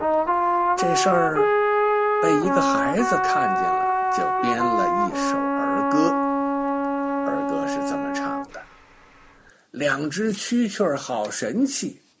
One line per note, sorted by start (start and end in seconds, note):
0.00 0.26 D#4
0.26 0.77 F4
0.77 1.31 F#4
1.35 2.43 G#4
2.43 2.97 C#4
2.97 4.58 F#4
4.58 5.10 F4
5.10 8.48 C#4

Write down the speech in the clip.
这事儿被一个孩子看见了，就编了一首儿歌。儿歌是这么唱的：两只蛐蛐儿好神气，